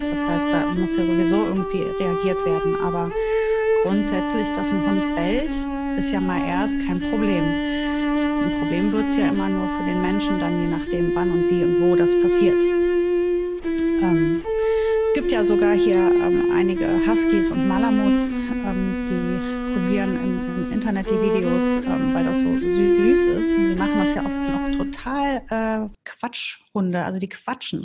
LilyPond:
\new Staff \with { instrumentName = "viola" } { \time 4/4 \tempo 4 = 77 d'4 e'4 g'2 | a'4 d'2 cis'4~ | cis'4 d'2~ d'8 cis'8 | d'2 f'2~ |
f'4. e'4 a'4 f'8~ | f'4. e'4 c'4 b8~ | b2. a8 b8 | c'4 f'4 e'8 d'8 cis'4 | }